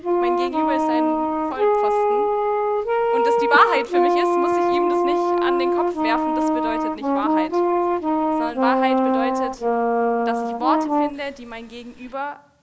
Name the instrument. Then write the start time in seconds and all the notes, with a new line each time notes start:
saxophone
0.00 F4
0.49 D#4
1.56 G#4
2.84 A#4
3.87 F4
5.92 D#4
6.98 C#4
7.23 D#4
7.47 F4
7.99 D#4
8.52 C4
9.58 A#3
10.60 D#4
10.86 D4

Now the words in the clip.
mein Gegenüber ist ein Vollpfosten und das die Wahrheit für mich ist, muss ich ihm das nicht an den Kopf werfen. Das bedeutet nicht Wahrheit. Sondern Wahrheit bedeutet, dass ich Worte finde, die mein Gegenüber